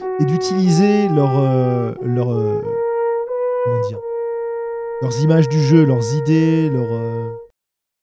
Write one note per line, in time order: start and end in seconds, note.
0.00 0.64 F#4
0.64 1.95 G4
1.97 2.29 F#4
2.32 2.62 G#4
2.62 3.27 A#4
3.27 3.92 B4
3.93 7.50 A#4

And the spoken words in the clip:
et d'utiliser leur, euh, leur euh, comment dire leurs images du jeu, leurs idées, leur, euh,